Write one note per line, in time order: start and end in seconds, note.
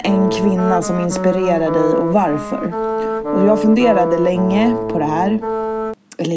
0.03 0.56 A2
0.56 0.80 A3
0.80 1.07 G#3
1.09 1.63 F#3
1.64 2.15 E3
2.15 2.69 G#3
2.70 3.22 A3
3.22 3.76 D3
3.78 4.31 E3
4.31 5.39 A2
5.40 5.94 A3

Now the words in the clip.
en kvinna som inspirerar dig och varför. Och jag funderade länge på det här eller